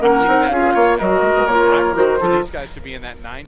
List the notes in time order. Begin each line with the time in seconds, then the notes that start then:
0.00 A#3 C#4 A#4 F#5
0.23 C4 D#4
0.48 C#4 F4 G#4 F5
0.73 A#3 C#5
0.98 F#3 F#4 A#4 D#5
1.21 G#3
1.46 A#3 F4 C#5
1.93 D#3 F#4 C5
2.20 F3 F4 A4